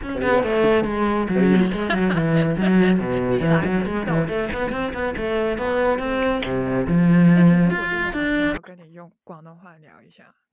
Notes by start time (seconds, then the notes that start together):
0.02 C#4
0.21 B3
0.43 A3
0.84 G#3
1.28 F#3
1.72 G#3
1.92 F#3
2.13 E3
2.57 F#3
2.99 B2
3.40 E3
3.64 F#3
3.85 G#3
4.08 E3
4.27 A3
4.52 B3
4.71 C4
4.93 B3
5.16 A3
5.57 B3
5.99 C4
6.44 C3
6.87 F3
7.70 F4
8.13 D4